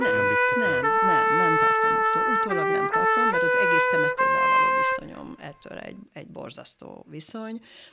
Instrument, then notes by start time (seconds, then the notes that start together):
trumpet
0.00 B4
0.83 A4
2.49 G4
2.92 A4
3.32 B4
4.17 C5